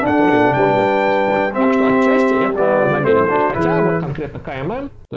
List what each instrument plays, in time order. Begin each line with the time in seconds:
0.00 trombone D4, tuba D4, horn A4
0.06 trumpet F#5
0.53 tuba G3, horn B4, trumpet G5
1.52 trombone C4, tuba C4, horn G4, trumpet E5
2.54 tuba G3, trombone B3, trumpet D5
2.79 horn F4
3.02 tuba A3, trombone C4, horn E4, trumpet C5
3.29 trombone D4, horn F#4
3.53 tuba E3, trombone E4, horn G#4, trumpet B4